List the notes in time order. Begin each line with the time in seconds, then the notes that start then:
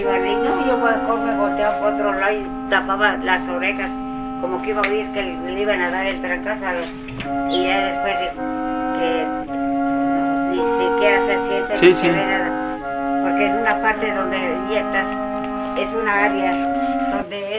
0.00 A#3 C#4 A#4 F#5
0.56 C4
1.11 C#4 G#4 F5
2.23 G#3 C4 D#5
7.22 C#4 F5
8.34 C4 D#4 F#5
9.45 C#4 F5
10.54 A#3 A#4 F#5
11.67 C4 D#4 G#4
12.78 C#4 F5
13.90 G#3 C4 D#5
16.12 C#4 F5
16.69 C4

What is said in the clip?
iban, y no, yo mejor me volteaba para otro lado y tapaba las orejas, como que iba a oír que le iban a dar el trancazo. a Y ya después dijo que, pues no, ni siquiera se siente Sí, ni sí. se ve nada. Porque en una parte donde inyectas es una área donde